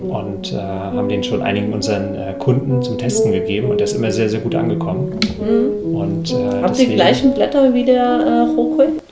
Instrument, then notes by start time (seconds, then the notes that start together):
tuba
0.00 F#3
0.90 B3
1.80 C#4
2.69 B3
3.13 A3
3.61 G#3
4.04 F#3
4.47 E3
4.91 F#3
5.38 G#3
5.81 E3
6.28 B3
7.21 C#4
8.06 D#4